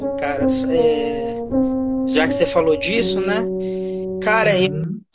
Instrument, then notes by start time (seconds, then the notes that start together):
tuba
0.00 C#4
0.40 C4
0.76 A#3
1.51 C4
2.26 C#4
2.99 F#3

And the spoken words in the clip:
cara. É, já que você falou disso, né? Cara, é Uhum.